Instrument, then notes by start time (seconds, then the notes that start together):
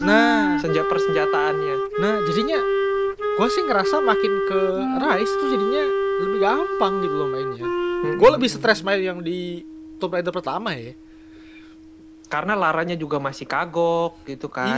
clarinet
0.00 D4
0.65 G4
1.90 G#4
2.50 G4
3.18 G#4
3.81 G4
4.74 C4
5.04 G4
7.59 F4
8.22 D#4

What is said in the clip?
Nah, senja persenjataannya. Nah, jadinya gue sih ngerasa makin ke Rise itu jadinya lebih gampang gitu loh mainnya. Mm-mm. Gue lebih stres main yang di Tomb Raider pertama ya. Karena laranya juga masih kagok gitu kan.